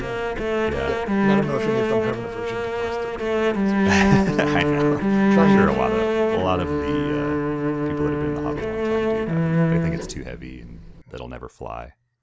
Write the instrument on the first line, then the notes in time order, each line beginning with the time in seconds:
cello
0.00 A#3
0.39 A3
0.72 A#3
1.07 G3
1.43 A3
2.14 A#3
3.19 A3
3.55 G3
4.27 D3
5.01 G3
5.68 A3
6.42 D3
8.60 A3
9.27 E3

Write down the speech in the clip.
Yeah. Yeah, Yeah. And I don't know if any of them have an aversion to plastic or modernization. I know. Trying I'm sure a lot of a lot of the uh, people that have been in the hobby a long time do have, and they think it's too heavy and that'll never fly.